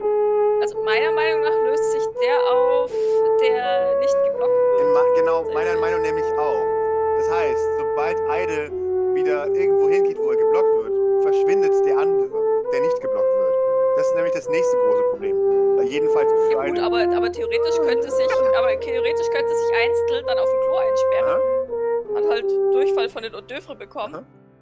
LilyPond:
\new Staff \with { instrumentName = "horn" } { \time 4/4 \tempo 4 = 83 gis'4 a'2 b'4 | a'4 cis''4 b'4. a'8~ | a'1 | fis'4 g'4 a'4 g'4~ |
g'4 a'8 b'8 c''2 | b'4 g'4 a'4 f'4 | ais'4 c''4 ais'2 | c''2 ais'8 gis'8 g'4 | }